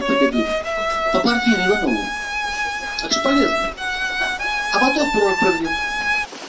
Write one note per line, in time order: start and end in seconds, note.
0.00 0.31 C#5
0.32 0.63 D#5
0.64 1.26 E5
1.26 1.86 F#5
1.86 3.10 G#5
3.10 3.72 E5
3.77 4.38 F#5
4.38 4.98 G#5
4.98 5.61 A5
5.64 6.25 G#5